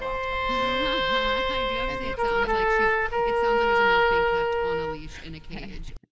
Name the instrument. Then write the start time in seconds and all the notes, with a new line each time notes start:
oboe
0.00 C5
2.17 A#4
2.46 A4
3.11 A#4